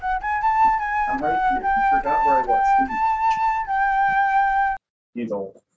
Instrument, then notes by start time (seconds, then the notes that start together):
flute
0.00 F#5
0.21 G#5
0.41 A5
0.78 G#5
1.20 F#5
1.62 G5
2.04 A5
2.46 G5
2.87 A5
3.66 G5